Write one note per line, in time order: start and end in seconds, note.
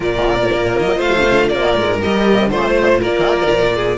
0.00 0.49 A#2
0.00 1.99 F4
0.00 0.96 A#4
0.00 0.77 D5
0.51 0.99 A#3
0.79 1.00 D#5
0.96 1.49 A3
0.96 1.46 C5
0.96 1.48 F5
1.48 1.74 A#3
1.48 2.49 A#4
1.48 1.98 D5
1.75 2.00 G#3
1.99 2.50 G3
1.99 2.49 G4
1.99 2.49 D#5
2.49 3.00 A3
2.49 3.97 F4
2.49 2.99 C5
2.49 3.00 C5
3.00 3.48 A#3
3.00 3.75 A#4
3.00 3.97 D5
3.48 3.97 A#2
3.75 3.97 G#4